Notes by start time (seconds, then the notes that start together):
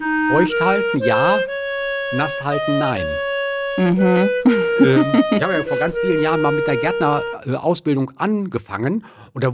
0.00 D#4
0.48 A#4
0.99 C5
1.47 C#5
2.49 D#5
2.94 C#5
3.96 B4
4.45 A#4
4.92 D#5
5.41 C#5
5.66 B4
5.92 A#4